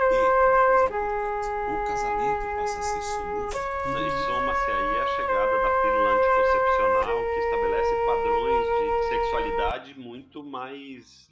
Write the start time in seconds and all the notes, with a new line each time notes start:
0.00 C5
0.89 G#4
3.53 C#5
5.27 C5
7.06 A#4